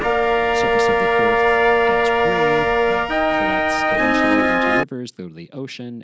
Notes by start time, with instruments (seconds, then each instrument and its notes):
0.00 bassoon A#3, cello A#4, trumpet D5 F5
3.08 bassoon D#4, trumpet D#5 G5
3.95 bassoon C4, cello D#4, trumpet G#5
4.40 cello F4